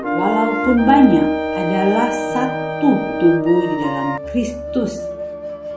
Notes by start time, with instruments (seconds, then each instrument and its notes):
0.00 tuba D4, trombone F4, horn A#4, trumpet F5
0.77 tuba D#4, trombone D#4, trumpet G5
2.27 tuba D#3
3.08 tuba D#4
3.45 trumpet A#5
3.82 tuba C#4, trombone F4